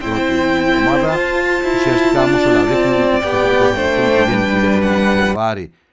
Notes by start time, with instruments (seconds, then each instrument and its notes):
0.00 cello C4, viola E4, violin C5 G5
1.08 cello F4, viola F4, violin A5
1.63 cello E4
2.15 cello D4, violin D5
2.69 cello C4
3.20 cello B3, viola G4, violin G5
3.74 cello A3, viola D4, violin C5
4.29 cello G3, violin B4
4.82 violin F#5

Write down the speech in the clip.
πρώτη ομάδα. Ουσιαστικά όμως όλα δείχνουν ότι η επιστροφή του Κώστα Φορτούνη πηγαίνει εκεί για τον Φλεβάρι